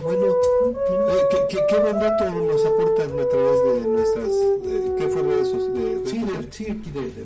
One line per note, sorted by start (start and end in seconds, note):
0.00 0.73 B4
0.73 1.50 C#5
1.54 1.92 D5
1.92 2.30 E5
2.32 3.09 A4
3.09 3.81 B4
3.81 4.20 A4
4.22 4.59 G4
4.59 6.13 F#4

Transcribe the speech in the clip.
bueno. Eh, qué, qué- qué buen dato nos aportan a través de nuestras... eh, ¿Qué fue redes sociales? De, Sí, redes de, sí, aquí de, de